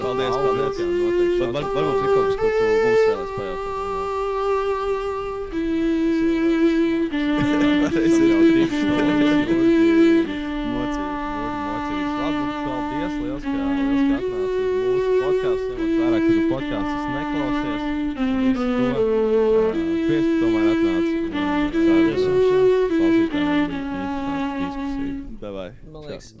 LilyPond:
\new Staff \with { instrumentName = "viola" } { \time 4/4 \tempo 4 = 76 g'4 f'4 g'4 a'4 | g'2. e'4~ | e'4 d'4 e'4 d'4 | e'4 d'2.~ |
d'4 cis'4 fis'2 | e'4 d'2 c'8 b8 | a4 e'2 d'8 e'8 | fis'4 e'8 d'8 cis'2 | }